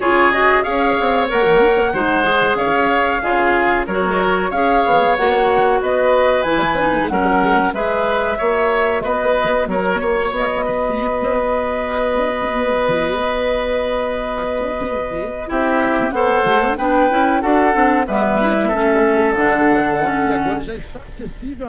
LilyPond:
<<
  \new Staff \with { instrumentName = "flute" } { \time 4/4 \tempo 4 = 93 cis''8 dis''8 f''4 fis''2 | f''2 cis''4 f''4 | fis''4 dis''4 gis''4 fis''4 | e''2 dis''4 cis''4 |
dis''1~ | dis''1 | e''4 fis''4 g''4 fis''4 | e''2 fis''2 | }
  \new Staff \with { instrumentName = "oboe" } { \time 4/4 gis'4 cis''2 c''4 | cis''4 gis'4 ais'4 cis''4~ | cis''4 b'2 ais'4 | b'4 cis''4 b'4 ais'8 cis''8~ |
cis''8 b'2.~ b'8~ | b'1 | g'4 c''4 b'4 a'4 | b'4 a'2. | }
  \new Staff \with { instrumentName = "clarinet" } { \time 4/4 f'8 fis'8 gis'4 ais'4 dis'8 gis'8~ | gis'4 f'4 fis'4 gis'4 | fis'2 e'8 dis'8 cis'4 | gis'4 fis'2.~ |
fis'1~ | fis'1 | e'4 a'4 d'8 e'8 fis'8 d'8 | b8 e'8 cis'4 d'4 cis'4 | }
  \new Staff \with { instrumentName = "bassoon" } { \time 4/4 cis4 cis'8 c'8 ais4 gis4 | cis'4 cis4 fis4 cis'8 b8 | ais4 b4 e4 fis4 | gis4 ais4 b4 fis8 ais8 |
b1~ | b1 | c'4 b8 a8 b8 cis'8 d'8 c'8 | g4 a4 d2 | }
>>